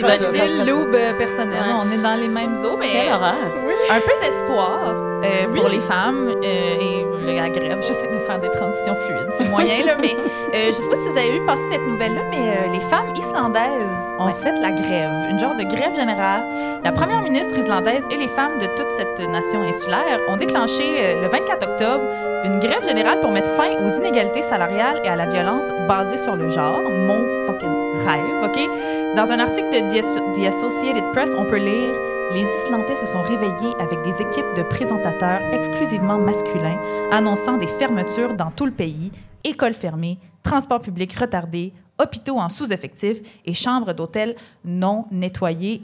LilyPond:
<<
  \new Staff \with { instrumentName = "trumpet" } { \time 4/4 \tempo 4 = 50 d''2 e''2 | d''2 dis''4 f''8. dis''16 | d''4 c''2 d''4 | g''4 f''4 dis''4 d''4 |
c''8 d''8 dis''4 f''4 g''4 | f''4 g''4 dis''4 f''4 | g''4 f''4 dis''2 | d''4 dis''4 c''2 | }
  \new Staff \with { instrumentName = "horn" } { \time 4/4 b'2 c''2~ | c''4 b'4 c''2 | ais'2 a'4 ais'4~ | ais'2~ ais'8 a'8 ais'4 |
a'8 b'8 c''4. d''8 dis''4 | d''2 c''4 ais'4~ | ais'2 c''2 | ais'2 gis'2 | }
  \new Staff \with { instrumentName = "trombone" } { \time 4/4 g'2. a'4~ | a'4 g'2 f'4~ | f'4 g'4 f'2 | dis'4 d'4 dis'4 f'4~ |
f'4 g'4 gis'4 ais'4~ | ais'4 g'2 f'4 | dis'4 f'4 g'4 f'4~ | f'4 dis'2. | }
  \new Staff \with { instrumentName = "tuba" } { \time 4/4 g2 c'8 b8 a8 g8 | f4 g4 c'8 ais8 a4 | ais4 dis4 f4 ais4 | dis'4 d'4 c'4 ais4 |
f'4 c'8 ais8 gis4 dis'4 | ais4 b4 c'4 d'4 | dis'4 d'4 c'8 ais8 a4 | ais8 gis8 g8 dis8 gis2 | }
>>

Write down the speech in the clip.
ça, Vagisil, ça, ça. Lube euh, personnel. Ouais. On est dans les mêmes eaux, mais Quelle horreur. Oui. un peu d'espoir euh, Oui. pour les femmes euh, et la grève. J'essaie de faire des transitions fluides, c'est moyen, là, mais euh, je sais pas si vous avez vu passer cette nouvelle-là, mais les femmes islandaises ont Ouais. fait la grève, une genre de grève générale. La première ministre islandaise et les femmes de toute cette nation insulaire ont déclenché le 24 octobre une grève générale pour mettre fin aux inégalités salariales et à la violence basée sur le genre. Mon fucking rêve, OK? Dans un article de The Associated Press, on peut lire Les Islandais se sont réveillés avec des équipes de présentateurs exclusivement masculins, annonçant des fermetures dans tout le pays, écoles fermées, transports publics retardés, hôpitaux en sous-effectif et chambres d'hôtel non nettoyées.